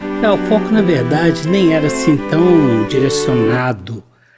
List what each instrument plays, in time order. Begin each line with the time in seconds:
0.00 cello G3, viola B3, violin D4 G4
0.32 cello F#3
0.71 cello E3, violin E4
1.44 cello A3, viola C4, violin C5
1.81 violin F#4
2.15 cello G3, viola D4, violin G4 B4
2.87 cello D3, violin F#4 A4
3.27 viola C4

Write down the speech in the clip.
É, o foco, na verdade, nem era assim tão direcionado